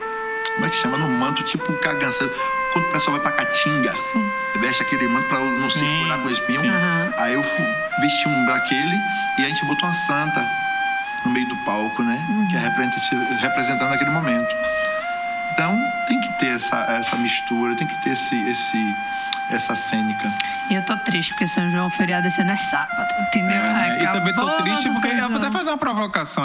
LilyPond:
\new Staff \with { instrumentName = "trumpet" } { \time 4/4 \tempo 4 = 76 a'2 b'4 c''4 | d''4 c''2. | d''4 dis''4 f''4 g''4 | gis''4 g''4 gis''2 |
g''4 f''4 dis''4 f''4~ | f''4 g''2.~ | g''2. gis''4 | g''4 f''2 g''4 | }